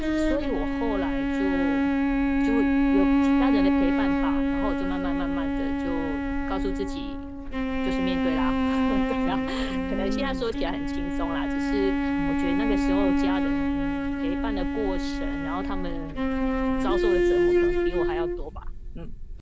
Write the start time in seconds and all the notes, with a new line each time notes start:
0.00 D#4
0.40 C#4
7.51 C4
10.53 C#4
16.14 C4
16.89 F4